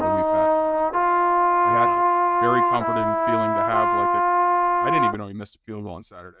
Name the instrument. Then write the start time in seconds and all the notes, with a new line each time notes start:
trombone
0.00 D#4
0.93 F4
2.80 E4
3.72 F4